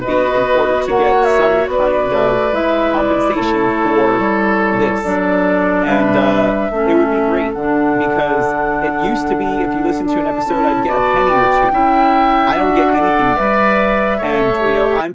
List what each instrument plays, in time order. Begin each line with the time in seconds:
0.00 clarinet F#4, oboe B4, flute D#5
0.07 bassoon B3
0.86 bassoon A#3, oboe C#5, flute F#5
1.24 flute E5
1.67 bassoon B3, oboe B4, flute D5
2.12 bassoon A3
2.52 bassoon G#3, clarinet E4, flute E5
2.96 flute D5
3.34 bassoon A3, oboe A4, flute C#5
4.18 bassoon G3
5.02 bassoon F#3, clarinet D4, flute D5
5.85 bassoon G3, oboe B4, flute E5
6.71 bassoon A3, clarinet C#4, oboe A4
7.53 bassoon D3, clarinet D4, flute F#5
10.04 bassoon D4, flute A5
10.45 bassoon C#4, clarinet E4
10.86 bassoon B3, clarinet F#4, oboe D5
11.28 flute G5
11.70 bassoon C#4, clarinet E4, oboe E5
12.53 bassoon D4, clarinet F#4, flute F#5
12.92 clarinet A4, oboe D5
13.36 bassoon G3, clarinet B4, flute E5
14.17 bassoon A3, clarinet A4, oboe C#5
14.60 clarinet G4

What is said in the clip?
be in order to get some kind of compensation for this. And uh, it would be great because it used to be if you listen to an episode, I'd get a penny or two. I don't get anything now. And you know i'm